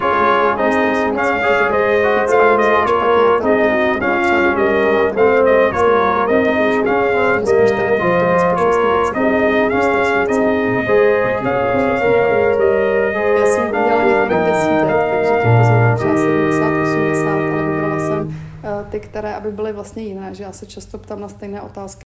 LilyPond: <<
  \new Staff \with { instrumentName = "trumpet" } { \time 4/4 \tempo 4 = 105 cis''4 dis''4 f''4 dis''4 | f''8 dis''8 cis''4 dis''4 f''4 | dis''4 f''8 dis''8 cis''4 dis''4 | f''4 dis''2 cis''4 |
dis''4 f''4 dis''2 | f''2 dis''2 | f''4 g''4 f''2 | dis''1 | }
  \new Staff \with { instrumentName = "horn" } { \time 4/4 gis'2~ gis'8 cis''8 c''4~ | c''4 ais'4 gis'8 fis'8 f'4 | ais'4 c''4 ais'4. gis'8~ | gis'4 ais'4 c''4 ais'4 |
gis'2. c''4 | cis''2. c''4 | ais'1~ | ais'1 | }
  \new Staff \with { instrumentName = "trombone" } { \time 4/4 f'4 dis'4 cis'8 gis'4 fis'8 | f'2 dis'4 cis'4~ | cis'4 c'4 f'4 dis'4 | cis'8 c'8 ais4 f'2 |
dis'4 cis'4 dis'4 gis'4~ | gis'4 ais'2 gis'4 | d'4 dis'2 d'4 | g'1 | }
  \new Staff \with { instrumentName = "tuba" } { \time 4/4 cis'4 c'4 cis'4 gis4 | a4 ais4 c'4 cis'4 | g4 a4 ais4 c'4 | cis'4 g4 f4 ais4 |
c'4 cis'4 c'4 gis4 | cis'8 c'8 ais8 gis8 g4 gis4~ | gis8 g8 f8 dis8 ais4 ais,4 | dis1 | }
>>